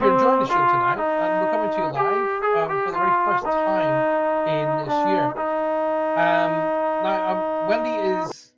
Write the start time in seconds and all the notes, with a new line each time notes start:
0.00 C4
0.49 F4
0.97 D#4
1.96 G4
2.41 G#4
2.68 G4
2.93 F4
3.45 D#4
4.86 D4
5.36 D#4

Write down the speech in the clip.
you're enjoying the show tonight. And we're coming to you live um, for the very first time in this year. Um, now, um, Wendy is